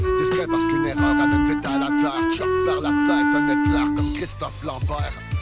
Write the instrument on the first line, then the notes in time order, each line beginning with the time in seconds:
clarinet
0.00 F#4
0.44 E4
0.92 D4
1.64 C#4
1.85 D4
2.12 E4
2.38 F#4
2.81 D4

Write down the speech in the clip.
Discret parce qu'une erreur amène vite à la terre Chop vers la tête, un éclair comme Christophe Lambert